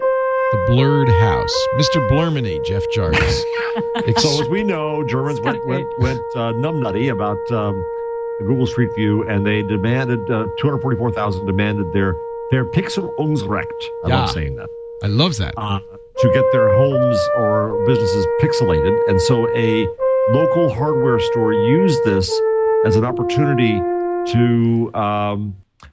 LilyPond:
\new Staff \with { instrumentName = "horn" } { \time 4/4 \tempo 4 = 78 c''4 ais'4 c''4 ais'4~ | ais'1~ | ais'1~ | ais'1~ |
ais'1~ | ais'4 c''4 d''4 ais'4~ | ais'2 c''4 ais'4~ | ais'4 a'4 f'2 | }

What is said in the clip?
the blurred house? Mr. Blurmany, Jeff Jarvis. Ex- So as we know, Germans went kinda went went uh, numbnutty about um, Google Street View, and they demanded uh, two hundred forty four thousand demanded their their Pixelungsrecht. I Yeah. love saying that. I love that. uh, to get their homes or businesses pixelated. And so a local hardware store used this as an opportunity to um,